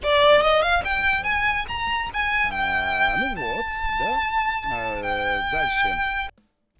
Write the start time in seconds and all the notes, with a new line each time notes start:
0.03 D5
0.41 D#5
0.62 F5
0.84 G5
1.23 G#5
1.68 A#5
2.13 G#5
2.51 G5
3.35 A5
5.02 G5